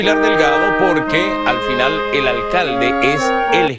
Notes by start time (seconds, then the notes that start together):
0.00 D#3 D#4 G4 D#5
1.06 G#3 C5
1.58 G#4
2.62 C#4 C#5 F5
3.14 C4 A#4 G5
3.46 A#3